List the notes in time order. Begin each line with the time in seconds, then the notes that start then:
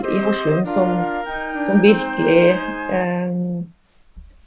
0.00 C4 G4 C5 D#5
0.62 D4 F4 A#4 F5
1.24 D#4 G5
1.53 D4
1.84 C4 C5
2.20 A#3
2.44 G#3 G#5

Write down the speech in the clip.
i Haslum, som, som virkelig eh,